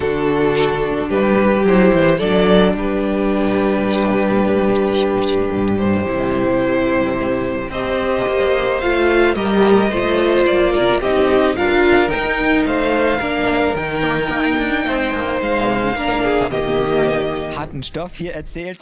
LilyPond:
<<
  \new Staff \with { instrumentName = "violin" } { \time 4/4 \tempo 4 = 109 a'2 b'4 c''4 | d''4 b'2.~ | b'2~ b'8 c''4.~ | c''2 dis''2 |
f''4 dis''2 d''4 | dis''4 f''4 g''4 f''4~ | f''4 g''2. | f''2 dis''2 | }
  \new Staff \with { instrumentName = "violin" } { \time 4/4 fis'2 g'2 | a'4 g'2.~ | g'1~ | g'2 c''2~ |
c''4 ais'4 c''4. ais'8 | g'4 ais'2 c''4 | ais'2. c''4~ | c''4 ais'8 gis'8 g'2 | }
  \new Staff \with { instrumentName = "viola" } { \time 4/4 d'2. e'4 | d'1~ | d'2. e'4~ | e'2 g'2 |
f'4 g'4 f'2 | dis'4 f'4 dis'2 | d'4 dis'2.~ | dis'4 d'4 ais2 | }
  \new Staff \with { instrumentName = "cello" } { \time 4/4 d2 g4 fis8 e8 | fis4 g2.~ | g2 g,4 c4~ | c2 c'4 ais4 |
a4 g4 a4 ais4 | c'4 d'4 dis'4 a4 | ais4 dis4 dis'8 d'8 c'8 ais8 | gis4 ais4 dis2 | }
>>